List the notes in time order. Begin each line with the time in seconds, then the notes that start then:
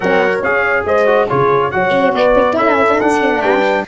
0.00 F#3 A#4 C#5 F#5
0.41 C#4 G#4 F5
0.85 G#3 C5 D#5
1.06 F#4
1.28 C#3 F4 G#4 C#5
1.71 F#3 F#4 C#5 F#5
2.14 B3 B4 D5
2.55 C#4 E4 A4 E5
3.00 D4 F#5
3.42 G3 B4 G5